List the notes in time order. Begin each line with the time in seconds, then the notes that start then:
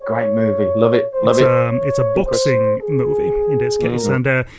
0.00 C#5
1.12 C5
1.67 C#5
2.25 C5
2.79 G#4
3.93 A#4